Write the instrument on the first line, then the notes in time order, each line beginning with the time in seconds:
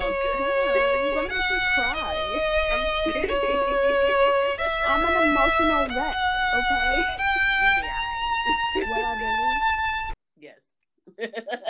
violin
0.00 C#5
1.29 F#5
1.93 D#5
3.28 C#5
4.58 E5
5.89 F#5
7.17 G5
7.82 A#5
8.80 A5